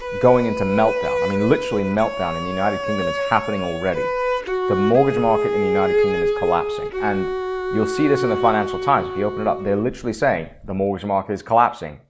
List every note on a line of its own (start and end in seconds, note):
0.00 1.97 B4
1.98 3.93 C#5
3.93 4.43 B4
4.47 4.94 F#4
4.94 6.91 G#4
6.92 9.87 F#4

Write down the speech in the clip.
going into meltdown. I mean, literally meltdown in the United Kingdom. It's happening already. The mortgage market in the United Kingdom is collapsing. And you'll see this in the Financial Times. If you open it up, they're literally saying the mortgage market is collapsing.